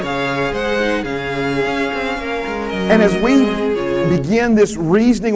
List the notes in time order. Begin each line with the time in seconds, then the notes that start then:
0.00 C#3 G#4 C#5 F5
0.51 G#3 C5 F#5
0.79 D#4
1.01 C#3 C#4 G#4 F5
1.65 C#4
1.93 C4
2.18 A#3 A#4
2.46 G#3
2.68 F#3 D#5
3.21 G#3 C4 G#4
3.74 C#3 F4 C#5